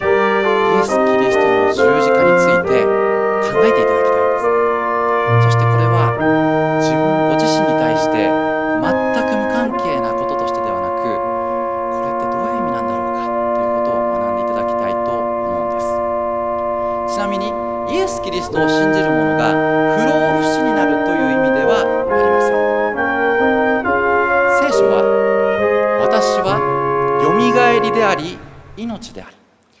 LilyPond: <<
  \new Staff \with { instrumentName = "trumpet" } { \time 4/4 \tempo 4 = 68 d''4 dis''4 f''4 dis''4~ | dis''4 d''2 g''4~ | g''2 gis''4 ais''4~ | ais''1~ |
ais''1~ | ais''4 g''2.~ | g''4 gis''4 g''4 f''4 | dis''2 cis''2 | }
  \new Staff \with { instrumentName = "horn" } { \time 4/4 ais'8 a'8 g'4 c''4 ais'4 | c''4 ais'2.~ | ais'2 c''4 cis''4~ | cis''2. d''4~ |
d''1~ | d''4 ais'2. | c''2 ais'4 gis'8 cis''8~ | cis''4 c''4 gis'2 | }
  \new Staff \with { instrumentName = "trombone" } { \time 4/4 g'8 f'8 dis'8 d'8 c'4 g'4 | f'2. dis'4~ | dis'2. f'4~ | f'1~ |
f'1~ | f'4 dis'2.~ | dis'4 f'8 dis'8 cis'8 dis'8 f'4 | ais'4 gis'8 fis'8 f'2 | }
  \new Staff \with { instrumentName = "tuba" } { \time 4/4 g4 c'8 ais8 a8 f8 g4 | a4 ais4 ais,4 dis4~ | dis4 dis'4 c'4 ais4~ | ais1~ |
ais1~ | ais4 dis2 dis'8 d'8 | c'8 ais8 gis4 ais8 c'8 cis'4 | g4 gis4 cis2 | }
>>